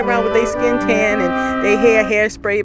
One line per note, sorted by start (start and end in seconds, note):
0.00 0.26 G3
0.00 0.52 G4
0.00 0.53 B4
0.00 1.05 D5
0.29 0.51 A3
0.51 0.77 B3
0.51 1.04 D4
0.51 2.11 G4
0.79 1.06 G3
1.05 2.11 C4
1.05 2.11 D#5